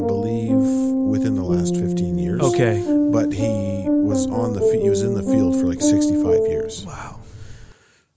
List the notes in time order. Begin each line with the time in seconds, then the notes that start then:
0.00 A#3
0.47 C4
1.47 F3
2.40 F4
2.85 D4
3.38 C#4
3.84 D4
4.09 C4
4.32 B3
4.58 A3
4.80 G3
5.26 C4
5.80 D4
6.24 A3